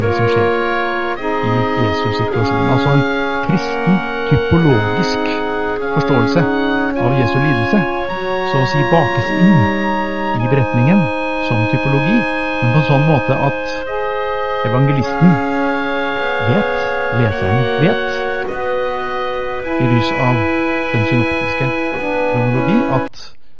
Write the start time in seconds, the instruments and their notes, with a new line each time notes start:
0.00 double bass A#3, saxophone F4, clarinet A#4, oboe C#5
1.15 double bass C4, saxophone D#4, clarinet G#4, oboe D#5
2.31 saxophone C#4, double bass C#4, oboe F5
3.46 double bass A#3, clarinet A#4, oboe F#5
4.62 double bass C4, saxophone D#4, clarinet G#4
5.78 double bass C#4, saxophone C#4, oboe F5
6.35 saxophone D#4, oboe F#5
6.92 saxophone F4, clarinet C#5, oboe G#5
8.08 double bass F#3, saxophone F#4, oboe A#5
8.69 saxophone F4
9.23 double bass G3, saxophone D#4
10.39 double bass G#3, clarinet C5, oboe G#5
13.86 saxophone G#4, oboe D#5
14.99 double bass C#4, clarinet C#5, oboe F5
16.17 double bass B3
17.30 double bass A#3, saxophone F#4, oboe F#5
18.47 double bass B3, clarinet B4, oboe D#5
19.62 double bass E4, saxophone E4, oboe G#5
21.96 double bass B3, saxophone D4
22.49 double bass C#4, saxophone E4